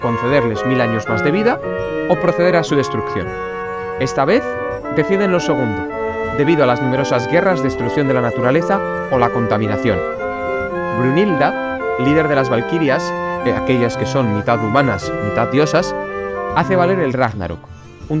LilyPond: <<
  \new Staff \with { instrumentName = "trumpet" } { \time 4/4 \tempo 4 = 112 cis''4 dis''4 f''8 fis''8 dis''4~ | dis''4 cis''2. | d''4 e''4 fis''4 e''4 | fis''4 g''4 e''2 |
d''2 e''4 f''4 | gis''4 g''4 f''4 g''4 | a''4 g''2 f''4 | e''4 d''2 c''4 | }
  \new Staff \with { instrumentName = "horn" } { \time 4/4 ais'4 c''4 cis''2 | c''4 gis'4 ais'2 | b'4 a'2.~ | a'4 g'2 c''4~ |
c''4 b'4 c''2~ | c''2. ais'4 | c''2~ c''8 b'8 a'8 b'8 | c''2 b'4 g'4 | }
  \new Staff \with { instrumentName = "trombone" } { \time 4/4 f'4 fis'4 gis'4 ais'4 | gis'8 fis'8 f'4 fis'2~ | fis'4 e'4 d'4 a4 | d'2 c'8 d'8 e'8 c'8 |
a'4 g'2 c'4 | f'4. e'8 f'4. e'8 | f'2 e'4 f'4 | g'4. d'8 g'8 f'8 e'4 | }
  \new Staff \with { instrumentName = "tuba" } { \time 4/4 ais4 gis8 fis8 f8 cis8 fis8 dis8 | gis4 cis4 fis2 | b8 cis'8 d'8 cis'8 d'4 cis'4 | d'4 b4 c'8 b8 a8 g8 |
f4 g4 c'8 ais8 gis8 g8 | f4 c'4 a4 g4 | f4 c'4 c4 d4 | e8 f8 g2 c4 | }
>>